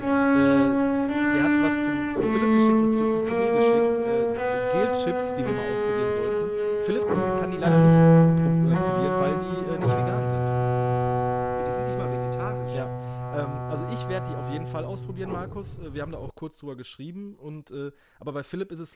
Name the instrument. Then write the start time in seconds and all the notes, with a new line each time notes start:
double bass
0.00 C#4
1.08 D4
2.22 A3
3.28 A#3
4.37 B3
5.45 G#3
7.13 F#3
7.65 E3
8.74 F#3
9.84 B2